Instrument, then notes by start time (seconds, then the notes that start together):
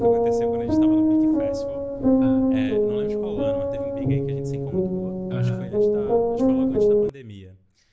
tuba
0.00 A#3
0.68 D#4
1.33 C#4
2.03 C4
2.69 G#3
3.36 C#4
4.04 C#3
4.72 F#3
5.72 G#3
6.08 A#3
6.38 C4
6.74 G#3